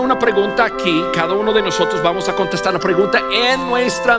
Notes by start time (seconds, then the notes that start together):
0.00 C3 E4 G4 C5
0.66 C4 G4 C5 E5
1.38 B3 A4 F#5
1.71 A3
2.08 B3 G4 D5 G5
2.78 C4 C5 E5
3.47 F3 F4 A5
3.84 E4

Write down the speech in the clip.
una pregunta aquí. Cada uno de nosotros vamos a contestar la pregunta en nuestra